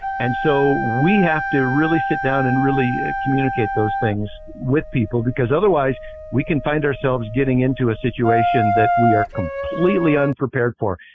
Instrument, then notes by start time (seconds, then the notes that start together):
flute
0.00 G5
4.12 D#5
8.22 F5
9.32 C#5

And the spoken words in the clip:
and so we have to really sit down and really uh, communicate those things with people because otherwise we can find ourselves getting into a situation that we are completely unprepared for.